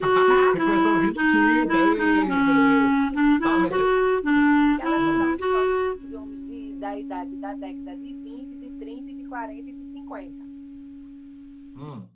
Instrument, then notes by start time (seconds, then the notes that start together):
clarinet
0.01 F#4
0.56 E4
1.15 D#4
1.67 E4
1.97 D#4
2.27 C#4
3.13 D4
3.39 E4
3.69 F#4
4.22 D4
4.81 E4
5.39 F#4
5.95 C#4